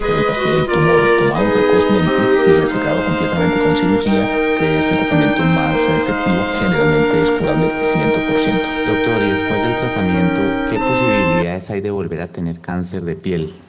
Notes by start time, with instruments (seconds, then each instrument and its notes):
0.00 bassoon G#3, clarinet G#4, viola B4, oboe D#5
0.36 clarinet F#4
0.65 bassoon A#3, clarinet F4, viola A#4, oboe D5
1.34 bassoon B3, clarinet D#4, viola G#4, oboe D#5
2.05 bassoon C4, viola G4
2.36 bassoon A#3
2.67 bassoon G#3, viola C5, oboe F5
3.35 bassoon A#3, clarinet D4, viola A#4
4.02 bassoon D#3, clarinet D#4, oboe G5
4.73 bassoon D#4
5.08 bassoon D4
5.37 bassoon C4, viola C5
5.72 bassoon A#3
6.06 bassoon G#3, oboe F5
6.72 bassoon A#3, clarinet D4, viola A#4
7.39 bassoon D#3, clarinet D#4, oboe G5
9.43 bassoon D#4
10.11 bassoon C#4
10.74 bassoon C4, viola C5, oboe A5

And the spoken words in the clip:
Pero el, el tumor tomado precozmente y resecado completamente con cirugía, que es el tratamiento más efectivo, generalmente es curable 100%. Doctor, y después del tratamiento, ¿qué posibilidades hay de volver a tener cáncer de piel?